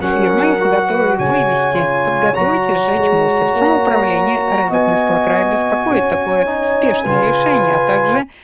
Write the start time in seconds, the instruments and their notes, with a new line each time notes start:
0.00 tuba F#3, trombone C#4, horn A#4, trumpet F#5
0.60 trombone F#4
0.87 horn B4
1.18 tuba C#3, horn C#5, trumpet G#5
1.74 trombone F4
2.34 tuba F#3, trombone F#4, trumpet A#5
2.95 tuba G#3
3.53 tuba A#3
4.68 tuba B3, horn D#5, trumpet G#5
5.89 tuba C#4, horn C#5
6.45 trombone D#4
7.04 tuba C#3, trombone F4, horn B4